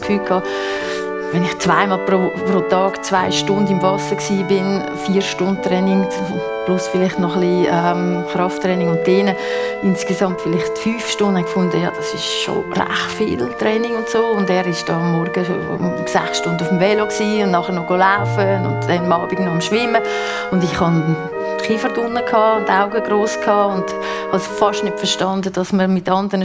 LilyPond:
<<
  \new Staff \with { instrumentName = "trumpet" } { \time 4/4 \tempo 4 = 76 d''2 e''2 | fis''2.~ fis''8 g''8~ | g''4 fis''2 e''4~ | e''4 c''2.~ |
c''4 d''2. | dis''8 f''8 fis''4 f''2 | dis''4 f''4 fis''4 dis''4 | e''4 dis''4 cis''4 b'4 | }
  \new Staff \with { instrumentName = "horn" } { \time 4/4 fis'8 g'8 a'4 b'4 a'4~ | a'2. b'4 | cis''4 a'2 b'4~ | b'4 a'2.~ |
a'4 ais'2. | fis'8 gis'8 ais'2~ ais'8 gis'8 | fis'4 b'4. ais'4. | gis'4 fis'8 gis'8 ais'4 gis'4 | }
  \new Staff \with { instrumentName = "trombone" } { \time 4/4 d'2. cis'4 | d'4. e'8 fis'8 e'8 d'4 | e'4 d'2 b4~ | b4 e'2. |
f'1 | dis'2. d'4 | dis'4 gis'4 cis'4 dis'8 cis'8 | b8 cis'8 dis'2. | }
  \new Staff \with { instrumentName = "tuba" } { \time 4/4 b4 fis4 g4 a4 | d2 d'8 cis'8 b4 | a4 d'2 gis4~ | gis4 a2. |
f4 ais2. | b4 ais8 gis8 ais4 ais,4 | b8 ais8 gis4 fis4 g4 | gis8 ais8 b4 g4 gis4 | }
>>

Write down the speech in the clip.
Gefühl gehabt, wenn ich zweimal pro, pro Tag zwei Stunden im Wasser war, vier Stunden Training plus vielleicht noch ein bisschen ähm, Krafttraining und denen insgesamt vielleicht fünf Stunden ich gefunden, ja, das ist schon recht viel Training und so und er ist da am Morgen um sechs Stunden auf dem Velo und nachher noch laufen und dann am Abend noch am Schwimmen und ich hatte Kiefer unten und Augen groß und habe fast nicht verstanden, dass man mit anderen